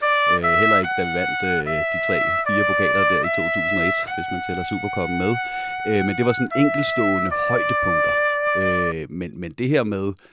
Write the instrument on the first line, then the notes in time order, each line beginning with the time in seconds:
trumpet
0.01 D5
0.42 E5
0.83 F#5
1.65 E5
2.45 D5
3.23 E5
4.06 F#5
6.50 E5
7.30 D5